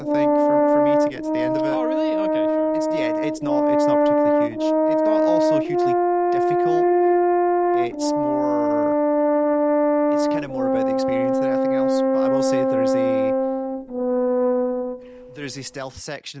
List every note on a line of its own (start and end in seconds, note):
0.00 1.13 D4
1.14 3.41 D#4
3.41 4.50 D4
4.50 5.63 D#4
5.63 7.90 F4
7.91 10.46 D4
10.47 13.87 C4
13.88 15.01 B3